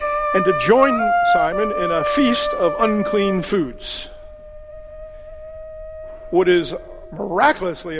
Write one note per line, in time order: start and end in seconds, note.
0.00 0.74 D5
0.74 0.98 D#5
0.98 1.48 F5
1.50 3.49 D5
3.49 7.99 D#5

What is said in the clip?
and to join Simon in a feast of unclean foods. What is miraculously